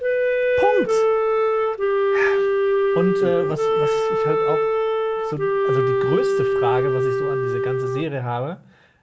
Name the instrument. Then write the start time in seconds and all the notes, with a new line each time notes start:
clarinet
0.00 B4
0.86 A4
1.77 G4
3.55 A4
5.37 G4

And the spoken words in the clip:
Punkt. Und äh, was, was ich halt auch so, also die größte Frage, was ich so an diese ganze Serie habe,